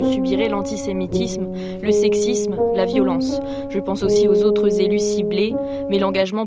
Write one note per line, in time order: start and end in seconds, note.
0.00 0.35 C4
0.35 1.08 C#4
1.11 1.83 F#3
1.83 2.56 G#3
2.57 2.92 A#3
2.92 3.28 C4
3.28 4.01 C#4
4.03 5.50 G#3
5.50 6.22 C#4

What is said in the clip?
subirais l'antisémitisme, le sexisme, la violence. Je pense aussi aux autres élus ciblés, mais l'engagement